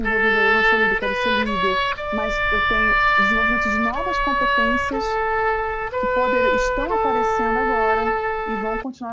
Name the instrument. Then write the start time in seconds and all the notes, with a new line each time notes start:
oboe
0.04 A4
1.01 B4
1.45 C#5
1.96 D5
3.94 C#5
4.92 A4
5.92 B4
6.89 A4